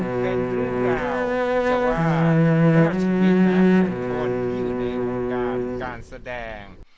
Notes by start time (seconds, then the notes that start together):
0.00 B2
0.98 B3
1.97 E3
2.91 F#3
3.88 B2